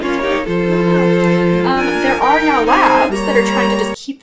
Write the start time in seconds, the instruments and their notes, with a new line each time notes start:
0.00 cello A#3, viola C#4, violin F4 C#5
0.21 viola D#4, violin G4
0.43 cello F3, viola F4, violin A4 C5
1.75 cello D4, violin A#4 G#5
2.20 cello D#4, viola D#4, violin G5
2.64 cello C4, violin C5 G#5
3.08 cello G3, viola A#3, violin C#5 A#5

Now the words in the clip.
each other. I don't know. Yeah. Um, there are now labs that are trying to just keep